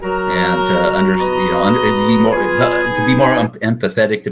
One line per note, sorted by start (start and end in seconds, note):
0.00 1.17 F#3
0.00 2.31 F#4
0.00 1.17 A#4
0.00 2.31 A#5
1.17 3.47 B3
1.17 2.30 D#5
2.30 2.88 F4
2.30 3.45 G#4
2.30 3.47 G#5
2.89 3.47 D#4